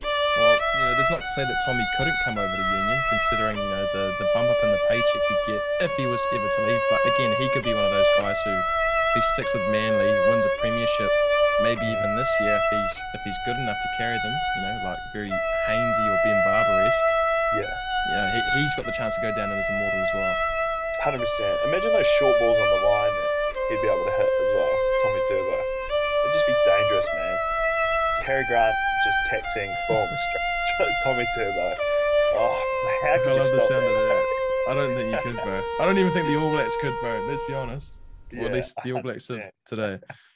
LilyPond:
\new Staff \with { instrumentName = "violin" } { \time 4/4 \tempo 4 = 51 d''8 e''8 fis''4 e''4 d''4~ | d''4 cis''4. d''8 e''4 | cis''4 d''4 e''4 fis''4~ | fis''4 e''2 fis''4 |
e''2 d''2 | c''2 d''4 e''4 | g''4 f''2 d''8 c''8~ | c''2 ais'2 | }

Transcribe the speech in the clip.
Well, you know, there's not to say that Tommy couldn't come over to Union, considering you know the the bump up in the paycheck he'd get if he was ever to leave. But again, he could be one of those guys who, if he sticks with Manly, wins a premiership, maybe Mm. even this year if he's if he's good enough to carry them. You know, like very Hainsey or Ben Barber esque. Yeah, You know, he he's got the chance to go down and as immortal as well. hundred percent. Imagine those short balls on the line that he'd be able to hit as well. Tommy Turbo, it'd just be dangerous, man. Harry Grant just texting, boom, straight, Tommy Turbo. Oh, how I could you love the sound that? of that. I don't think you could, bro. I don't even think the All Blacks could, bro. Let's be honest. Or Yeah, at least the All Blacks of today.